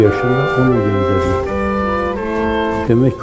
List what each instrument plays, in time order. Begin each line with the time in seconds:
0.00 double bass B3, horn G4, flute D5, oboe F5
0.71 double bass C4, flute C5, oboe E5
1.45 double bass G3, flute B4, oboe D5
1.82 horn F4
2.15 double bass A3, horn E4, flute A4, oboe C5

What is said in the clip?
yaşında onu gönderiyor. Demek